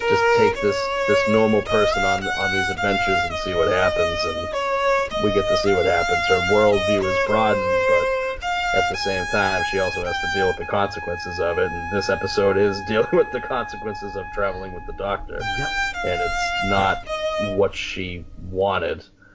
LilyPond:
\new Staff \with { instrumentName = "violin" } { \time 4/4 \tempo 4 = 109 ais'4 cis''2 dis''8 f''8 | fis''4 f''4 dis''2~ | dis''16 cis''4 dis''4 f''4.~ f''16~ | f''16 dis''8 cis''8 c''2 f''8.~ |
f''16 gis''2 g''4 gis''8.~ | gis''1~ | gis''1 | g''4 f''2 dis''4 | }